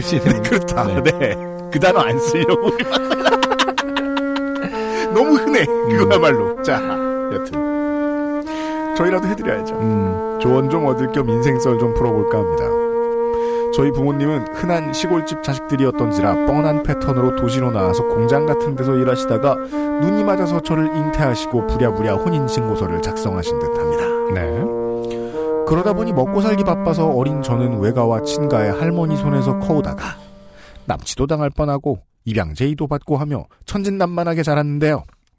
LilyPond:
\new Staff \with { instrumentName = "bassoon" } { \time 4/4 \tempo 4 = 64 f2 ais4 c'4 | cis'4 a4 ais4 c'4 | d'4 dis'4 a2 | ais2. dis'4~ |
dis'4 d'4 c'4 ais4 | c'4 d'4 dis'4 a4~ | a4 ais4 ais,4 dis8 f8 | g4 c4 d4 g4 | }